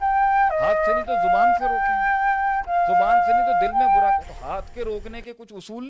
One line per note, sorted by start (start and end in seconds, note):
0.00 0.50 G5
0.50 1.02 D#5
1.06 1.59 F5
1.59 2.65 G5
2.66 3.71 F5
3.71 4.23 G5